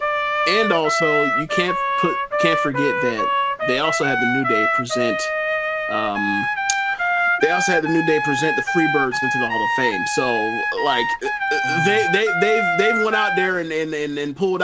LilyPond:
\new Staff \with { instrumentName = "trumpet" } { \time 4/4 \tempo 4 = 142 d''2 e''4. d''8 | cis''4. d''4 b'4 cis''8~ | cis''8 dis''8 e''8 fis''4 e''4 dis''8~ | dis''2~ dis''8 gis''4 g''8~ |
g''8 f''4 g''4 gis''4.~ | gis''8 g''4 gis''4 ais''4 gis''8~ | gis''4. ais''4 gis''8 g''4~ | g''4 f''2 g''4 | }